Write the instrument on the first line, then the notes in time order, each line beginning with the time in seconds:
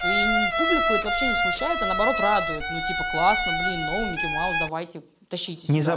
violin
0.00 F5
0.51 E5
1.05 F5
1.58 E5
2.59 F#5
4.15 G#5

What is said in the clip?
И публику это вообще не смущает, а наоборот радует. Ну, типа, классно, блин, новый Микки Маус, давайте, тащите Не сюда.